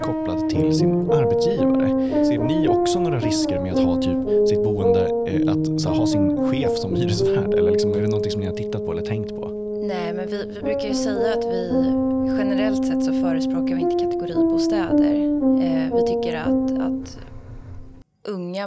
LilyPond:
\new Staff \with { instrumentName = "tuba" } { \time 4/4 \tempo 4 = 113 dis'4 dis8 f8 ais4 c'4 | d'8 dis'8 f'4 dis'8 cis'8 c'4 | gis4 ais4 dis4 dis'8 d'8 | c'8 ais8 f8 g8 gis2~ |
gis1 | cis'8 c'8 ais4 c'2~ | c'2 f'4 e'4 | d'4 c'4 ais4 c'4 | }